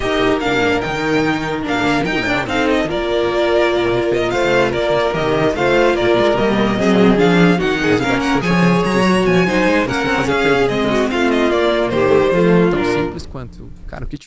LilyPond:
<<
  \new Staff \with { instrumentName = "violin" } { \time 4/4 \tempo 4 = 146 dis''4 f''4 g''2 | f''4 g''4 f''8 dis''8 d''4~ | d''2 dis''8 f''4 d''8~ | d''8 dis''4 f''4 d''4 dis''8~ |
dis''4. f''4 fis''4 f''8 | fis''8 gis''4 ais''4 gis''4. | fis''4 f''4 dis''4 f''8 dis''8 | d''4 c''2 ais'4 | }
  \new Staff \with { instrumentName = "violin" } { \time 4/4 ais'1~ | ais'2 a'4 ais'4~ | ais'2~ ais'8 c''4 ais'8~ | ais'4. c''4 ais'4.~ |
ais'8 gis'2 fis'8 gis'8 ais'8~ | ais'8 cis''2~ cis''8 c''4 | ais'4 gis'4. fis'8 f'4~ | f'4 g'4 f'2 | }
  \new Staff \with { instrumentName = "viola" } { \time 4/4 g'4 d'4 dis'2 | d'4 dis'8 d'8 dis'4 f'4~ | f'1~ | f'8 g'4 f'2 ais8~ |
ais8 c'4 d'4 dis'4 cis'8~ | cis'8 gis'4. fis'4 dis'4 | cis'2 c'2 | ais4. a16 g16 a4 d'4 | }
  \new Staff \with { instrumentName = "cello" } { \time 4/4 dis'4 ais4 dis2 | ais4 dis'8 d'8 c'4 ais4~ | ais2~ ais8 a4 ais8~ | ais8 dis4 a4 ais8 gis8 g8~ |
g8 fis4 f4 dis4 ais8~ | ais8 f4 fis4 f8 fis8 gis8 | ais8 c'8 cis'4 gis4 a4 | ais4 dis4 f4 ais,4 | }
>>